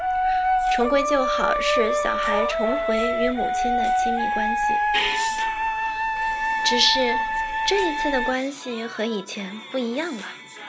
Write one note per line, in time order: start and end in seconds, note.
0.00 0.83 F#5
0.83 2.49 D5
2.49 3.32 E5
3.34 4.16 F#5
4.16 4.99 G#5
4.99 8.32 A5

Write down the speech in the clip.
重归就好是小孩重回与母亲的亲密关系，只是这一次的关系和以前不一样了。